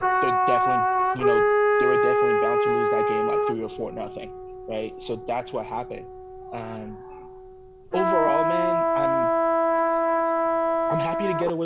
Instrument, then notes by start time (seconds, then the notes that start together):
trombone
0.01 F#4
1.21 G#4
3.54 F#4
7.92 E4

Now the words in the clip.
they're definitely, you know, they were definitely bound to lose that game like three or four nothing, right? So that's what happened. Um, overall, man, I'm I'm happy to get away